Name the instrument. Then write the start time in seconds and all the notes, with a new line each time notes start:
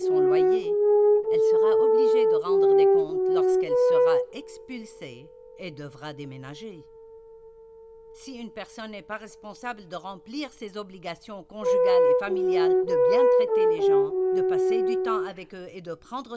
horn
0.00 F#4
0.62 G#4
1.24 A4
2.45 G4
3.08 F#4
3.67 B4
4.27 A4
11.62 B4
12.27 F#4
12.86 B4
13.47 A4
13.78 G4
14.08 F#4